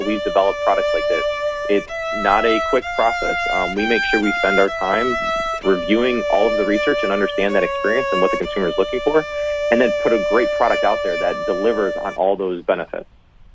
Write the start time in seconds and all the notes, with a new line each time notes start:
0.00 D5
1.88 E5
2.81 F5
3.77 G5
4.22 F5
4.67 E5
5.62 D5
7.48 C#5
8.43 D5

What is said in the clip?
we've developed products like this. It's not a quick process. Um, we make sure we spend our time reviewing all of the research and understand that experience and what the consumer is looking for, and then put a great product out there that delivers on all those benefits.